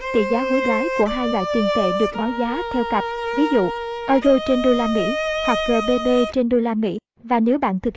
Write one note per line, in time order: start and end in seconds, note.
0.00 1.05 C5
1.07 2.12 D5
2.12 4.21 A#4
4.21 6.32 D#5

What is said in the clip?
Tỷ giá hối đoái của hai loại tiền tệ được báo giá theo cặp, ví dụ, euro trên đô la Mỹ hoặc GBP trên đô la Mỹ và nếu bạn thực